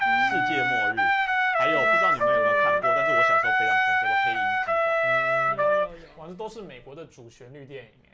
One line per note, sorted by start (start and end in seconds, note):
0.00 0.30 G5
0.30 0.92 F#5
0.96 1.27 G5
1.27 1.54 F#5
1.54 2.16 E5
2.19 2.81 D5
2.82 3.43 E5
3.43 4.04 F#5
4.04 4.34 G5
4.34 4.65 F#5
4.67 5.57 E5
5.57 5.88 D5